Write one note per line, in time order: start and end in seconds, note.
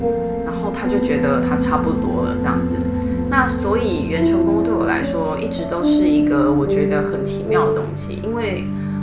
0.00 0.83 A#3
0.83 4.16 B3
4.16 4.99 E4
4.99 5.80 C#4
5.80 6.63 D4
6.64 7.46 G3
7.46 7.87 A3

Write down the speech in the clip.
然后他就觉得他差不多了这样子。那所以袁成功对我来说一直都是一个我觉得很奇妙的东西，因为。